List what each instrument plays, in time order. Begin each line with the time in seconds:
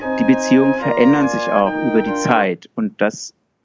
0.00 tuba C4, trombone D#4, horn C5, trumpet G#5
0.78 tuba A#3, trombone F4, horn D5, trumpet A#5
1.21 trumpet G#5
1.63 tuba D#4, trombone D#4, horn A#4, trumpet G5
2.05 tuba D4, trombone F4